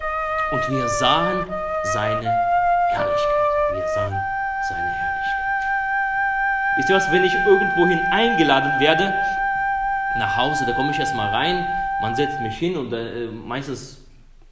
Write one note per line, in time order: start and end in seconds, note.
0.00 0.71 D#5
0.71 1.45 D5
1.47 2.22 D#5
2.24 2.97 F5
2.97 3.71 D5
3.72 4.09 D#5
4.10 12.61 G5